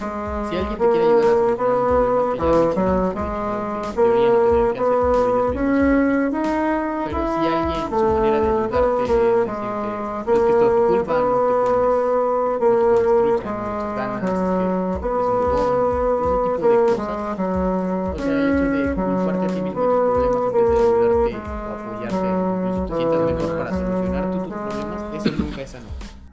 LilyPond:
\new Staff \with { instrumentName = "bassoon" } { \time 4/4 \tempo 4 = 76 gis4 ais4 b4 e8 fis8 | gis4 ais4 b4 cis'4 | dis'4 e'4 a4 b8 ais8 | gis4 ais4 b2 |
ais4 gis4 fis4 b4~ | b4 ais8 gis8 fis4 cis'4 | fis4 b4 ais4 gis4 | fis4 e4 fis4 gis4 | }